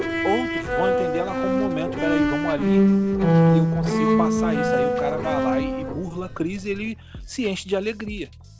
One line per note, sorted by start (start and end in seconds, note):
0.00 0.65 E4
0.66 1.28 B3
1.28 1.93 C4
1.97 2.58 D4
2.58 3.22 G3
3.22 3.87 E3
3.89 4.53 A3
4.53 5.18 B3
5.23 5.88 C4